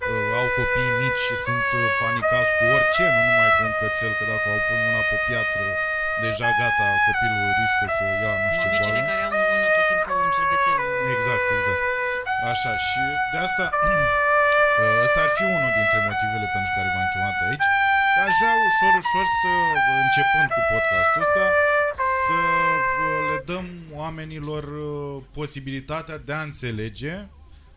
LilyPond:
\new Staff \with { instrumentName = "trumpet" } { \time 4/4 \tempo 4 = 82 b'2 cis''4 dis''4 | e''4 dis''2.~ | dis''8. gis''4 fis''4 e''4~ e''16~ | e''8. dis''4 cis''4 b'4~ b'16~ |
b'8. fis''2 d''4~ d''16~ | d''4 e''4 fis''2 | g''4 a''4 ais''4 g''4 | e''4 d''4 c''2 | }